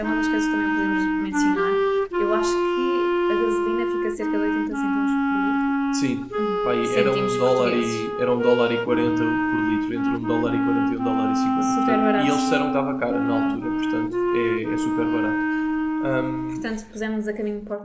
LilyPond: \new Staff \with { instrumentName = "clarinet" } { \time 4/4 \tempo 4 = 115 dis'2~ dis'8 d'8 g'4 | f'1 | dis'4 cis'2. | gis'1 |
ais'4 dis'2 cis'8 dis'8 | cis'4 c'2.~ | c'4 cis'4 dis'4 f'4 | dis'1 | }